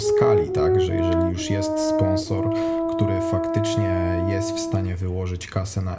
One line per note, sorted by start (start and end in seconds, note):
0.00 0.45 G#4
0.47 0.88 F#4
0.88 1.33 E4
1.36 2.25 D#4
2.26 4.94 E4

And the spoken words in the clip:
skali, tak, że jeżeli już jest sponsor, który faktycznie jest w stanie wyłożyć kasę na